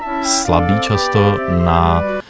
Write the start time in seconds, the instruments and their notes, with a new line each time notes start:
0.00 bassoon C#4, clarinet E4, oboe E5, flute A5
0.23 flute G5
0.43 bassoon D4, clarinet A4, oboe D5, flute F5
0.68 bassoon C4
0.90 bassoon B3, clarinet G4, flute G5
1.13 flute F5
1.33 bassoon C4, flute E5
1.58 oboe C5
1.78 bassoon G3, oboe B4, flute D5
2.02 clarinet F#4